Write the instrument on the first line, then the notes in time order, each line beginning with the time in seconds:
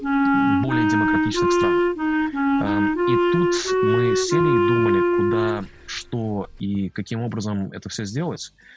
clarinet
0.00 C#4
0.66 D#4
1.32 F4
1.95 D#4
2.32 C#4
2.63 D#4
2.95 F4
3.64 F#4
4.27 F4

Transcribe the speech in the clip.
более демократичных странах. Эм, и тут мы сели и думали, куда, что и каким образом это все сделать.